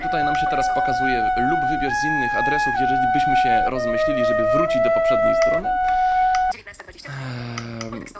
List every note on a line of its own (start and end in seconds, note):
0.00 1.87 F#5
1.87 2.75 G#5
2.75 3.69 F#5
3.72 4.66 D#5
4.66 5.60 E5
5.61 6.52 F#5